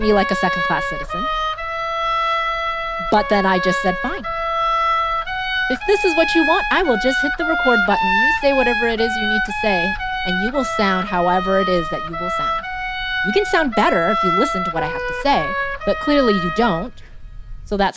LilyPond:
\new Staff \with { instrumentName = "oboe" } { \time 4/4 \tempo 4 = 114 cis''2 dis''4 e''4~ | e''2 cis''2 | e''2 fis''4 gis''4~ | gis''4 fis''4 f''4 a''4 |
gis''4 fis''4 gis''4 fis''4 | e''4 dis''2 e''4 | fis''2 e''2 | b'4 cis''4 dis''2 | }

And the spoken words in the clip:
me like a second class citizen. But then I just said, Fine. If this is what you want, I will just hit the record button. You say whatever it is you need to say, and you will sound however it is that you will sound. You can sound better if you listen to what I have to say, but clearly you don't. So that's